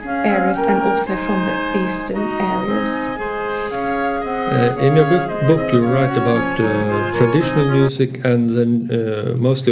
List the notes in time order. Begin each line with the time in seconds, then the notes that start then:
0.00 C#4 G#4 F5
0.28 C4
0.54 A#3 A#4 G5
1.04 G#3 D#4 C5 G#5
2.12 D#4 F#4 D#5 A#5
2.64 C4 D#4 G#5
3.15 G#3 G#4 C5
3.70 C#4 C#5 F5
4.20 C4 D#5 F#5
4.74 C#4 C#5 F5
5.28 G#3 C5 D#5
5.54 C4 D#5
5.81 C#4 C#5 F5
6.06 F#4 F#5
6.30 F3 C#4 G#5
6.58 F#3 D#4
6.85 G#3 F4 C5
7.11 A#3 C#5
7.38 C4 D#4 D#5
7.65 C#4 F4
7.78 D#4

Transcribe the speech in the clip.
areas and also from the Eastern areas. Uh, in your book, book, you write about uh, traditional music and then uh, mostly